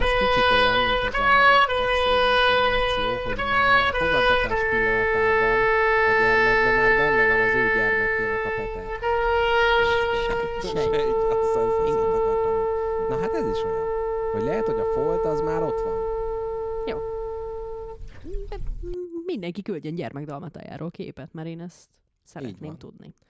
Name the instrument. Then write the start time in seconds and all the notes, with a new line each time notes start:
oboe
0.00 B4
1.13 C#5
1.67 B4
3.37 C#5
3.93 B4
4.49 A4
9.01 A#4
10.65 A4